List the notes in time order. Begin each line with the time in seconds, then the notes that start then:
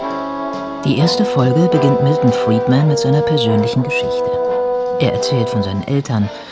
0.00 C#4
0.94 B3
2.82 A#3
3.80 B3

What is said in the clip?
Die erste Folge beginnt Milton Friedman mit seiner persönlichen Geschichte. Er erzählt von seinen Eltern,